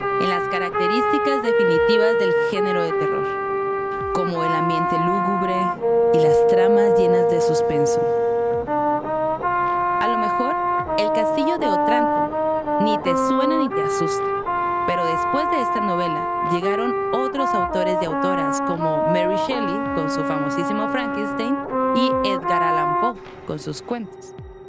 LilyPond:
\new Staff \with { instrumentName = "trombone" } { \time 4/4 \tempo 4 = 83 g'4 gis'4 ais'4. gis'8 | g'2 f'2 | ais1 | d'8 dis'8 f'2 dis'4 |
d'4 dis'8 d'8 c'4 g'4 | f'2. g'4 | f'8 dis'8 cis'4 dis'4 cis'4~ | cis'2 c'4 f'4 | }